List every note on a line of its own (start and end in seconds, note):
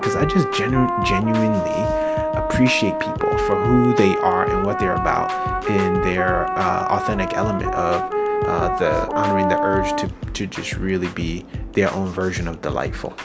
0.00 0.73 G4
0.73 1.22 F4
1.23 3.19 D#4
3.19 4.67 G#4
4.67 5.63 F#4
5.63 6.13 G#4
6.17 7.14 F#4
7.14 7.63 E4
7.63 8.10 F#4
8.10 8.59 G#4
8.59 8.82 F#4
8.82 9.06 E4
9.10 10.08 D4